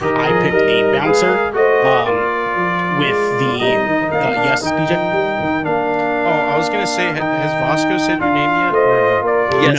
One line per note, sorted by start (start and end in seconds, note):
0.00 0.26 D#3
0.00 0.24 G4
0.00 0.52 A#4
0.00 1.01 D#5
0.25 0.51 F3
0.25 0.49 G#4
0.49 1.02 G3
0.49 1.03 D#4
0.49 1.01 A#4
1.01 1.53 G#3
1.01 1.53 G#4
1.01 1.26 B4
1.01 1.53 F5
1.26 1.52 A#4
1.53 2.04 A3
1.53 2.04 F#4
1.53 2.05 C5
1.53 2.05 D#5
2.04 2.55 A#3
2.04 3.59 F4
2.04 8.72 A#4
2.04 3.58 D5
2.55 3.04 F3
3.04 3.55 G#3
3.58 3.85 G3
3.58 4.34 D#4
3.58 4.10 D#5
3.85 4.10 D#3
4.10 4.61 A#3
4.10 4.62 F5
4.34 4.60 D4
4.60 4.87 D#3
4.60 5.62 D#4
4.60 5.64 G5
4.89 5.11 F3
5.11 5.37 G3
5.39 5.65 D#3
5.62 7.17 A#3
5.62 7.16 D4
5.62 7.18 F5
7.17 7.67 D#3
7.17 8.19 D#4
7.17 8.21 G5
7.67 8.19 D#4
8.19 8.70 D4
8.19 9.71 F4
8.19 8.72 F5
8.70 9.21 A3
8.70 9.23 C5
8.70 9.24 D#5
9.21 9.47 A#3
9.21 9.49 A#4
9.21 9.71 D5
9.49 9.71 G3
9.49 9.71 A4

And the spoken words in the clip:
I picked a bouncer um, with the Ooh, okay. uh, yes, DJ. Oh, I was gonna say, has Vasco said your name yet, or no? Yes.